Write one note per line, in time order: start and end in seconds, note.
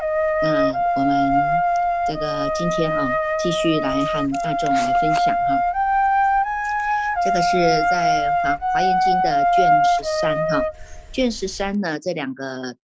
0.00 0.71 D#5
0.72 2.13 F5
2.13 4.27 D#5
4.31 5.72 F5
5.72 6.43 G5
6.43 7.15 G#5
7.15 8.57 F5
8.58 9.30 F#5
9.30 10.01 F5
10.02 10.73 D#5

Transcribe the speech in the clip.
那我们这个今天啊，继续来和大众来分享哈。这个是在《华华严经》的卷十三哈，卷十三呢，这两个